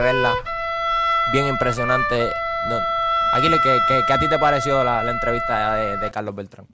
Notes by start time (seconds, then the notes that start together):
0.00 B4
0.45 E5
1.76 D5
2.18 E5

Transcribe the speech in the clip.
verla. Bien impresionante. No, Aguile, ¿qué, qué, qué a ti te pareció la, la entrevista de, de Carlos Beltrán?